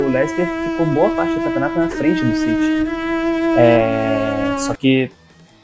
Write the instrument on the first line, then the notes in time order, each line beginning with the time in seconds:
cello
0.00 E4
1.93 D#4
2.86 E4
3.80 C#4